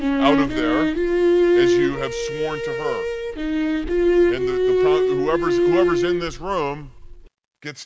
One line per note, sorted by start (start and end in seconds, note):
0.00 0.48 C#4
0.48 0.95 D#4
0.95 1.92 F4
1.93 3.36 A#4
3.36 3.84 D#4
3.88 4.36 F4
4.36 5.30 F#4
5.30 6.27 F4